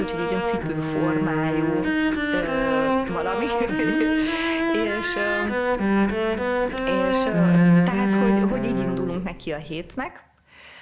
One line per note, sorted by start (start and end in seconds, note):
0.00 0.61 A#3
0.62 1.83 D#3
1.83 2.14 D#4
2.15 2.45 D4
2.46 3.07 C4
3.07 3.68 A#3
3.68 4.26 D#4
4.26 4.87 E4
4.87 5.47 F4
5.48 5.79 B3
5.79 6.09 G3
6.10 6.37 A3
6.37 6.67 B3
6.72 7.32 C4
7.32 7.89 F3
7.89 8.49 G3
8.51 9.11 C3